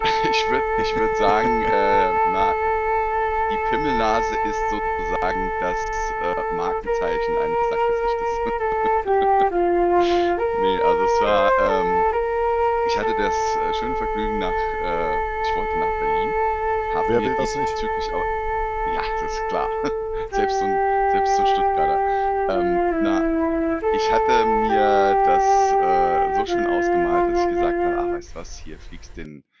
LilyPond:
\new Staff \with { instrumentName = "flute" } { \time 4/4 \tempo 4 = 68 a'1~ | a'2.~ a'8. ais'16~ | ais'4.~ ais'16 a'8 g'8 f'4 ais'16~ | ais'8. c''8 a'8 ais'4 a'4~ a'16~ |
a'1~ | a'2. g'4~ | g'4. f'8 e'4 a'4 | g'2 f'2 | }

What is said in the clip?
ich würde ich würd sagen, äh, na, die Pimmelnase ist sozusagen das äh, Markenzeichen eines Sackgesichtes. nee, also es war, ähm, ich hatte das äh, schöne Vergnügen nach, äh, ich wollte nach Berlin. Wer mir will das nicht? diesbezüglich Auch, ja, das ist klar. selbst so ein, selbst so ein Stuttgarter. Ähm, na, ich hatte mir das äh, so schön ausgemalt, dass ich gesagt habe, ach, weißt du was, hier fliegst den